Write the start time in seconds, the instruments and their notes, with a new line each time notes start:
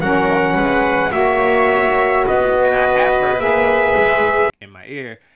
0.00 double bass F#3, saxophone C#4, viola A#4, trumpet F#5
0.54 double bass G#3, viola B4
1.10 double bass A#3, saxophone F#4, viola C#5, trumpet E5
2.25 double bass B3, viola B4, trumpet D#5
3.38 double bass A#3, saxophone G#4, trumpet E5
3.96 double bass G#3